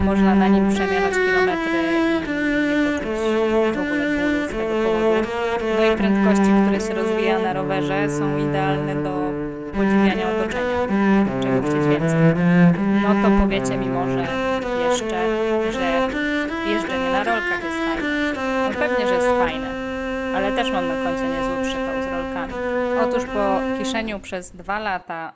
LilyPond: \new Staff \with { instrumentName = "cello" } { \time 4/4 \tempo 4 = 80 g4 g'8 fis'8 e'4 d'4 | a4 d'4 a4 ais8 a8 | g4 a4 d2~ | d4 g8 a8 b8 g8 c8 d8 |
e8 f8 g4 c4 c'8 b8 | a4 c'8 d'8 e'8 c'8 f'8 e'8 | d'8 c'8 b4 c'2~ | c'2 b4 c'4 | }